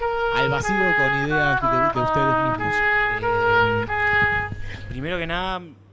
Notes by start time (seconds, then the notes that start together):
0.00 A#4
0.62 G#4
1.29 F#4
1.60 E4
1.94 D#4
2.58 G#4
3.21 A#4
3.87 G#4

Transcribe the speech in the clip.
al vacío con ideas de, de ustedes mismos. Eh, primero que nada,